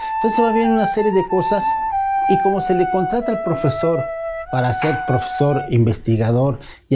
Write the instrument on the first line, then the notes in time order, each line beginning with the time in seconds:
flute
0.00 A5
0.63 G5
0.96 A5
1.11 A#5
1.28 A5
1.91 G5
2.54 F#5
3.19 E5
4.45 F#5